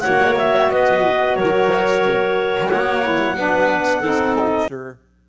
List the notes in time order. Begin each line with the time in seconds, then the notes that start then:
0.00 A#3 F#4 C#5 F#5
0.37 E5
0.69 B3 B4 D#5
1.35 F#3 A#4 C#5
2.69 A#3 C#5 F#5
3.02 E4
3.36 B3 D4 B4
4.00 C4 D#4 A4
4.37 D#5